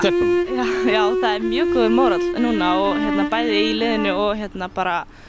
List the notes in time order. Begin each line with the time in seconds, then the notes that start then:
0.00 F4
0.45 F#4
1.41 F4
2.35 D#4
2.85 D4
3.30 D#4
3.79 D4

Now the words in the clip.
stelpunum? Já, já, það er mjög góður mórall núna og hérna bæði í liðinu og hérna bara